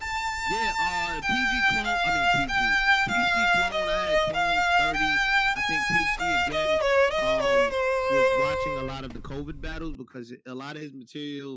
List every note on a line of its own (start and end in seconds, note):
0.00 1.21 A5
1.21 1.83 G5
1.84 2.46 F5
2.48 3.08 G5
3.08 3.70 F5
3.71 4.33 D#5
4.33 4.93 F5
4.93 5.55 G5
5.55 6.17 G#5
6.19 6.49 F5
6.51 6.81 D#5
6.81 7.10 C#5
7.10 7.40 D#5
7.40 7.70 C#5
7.70 8.94 C5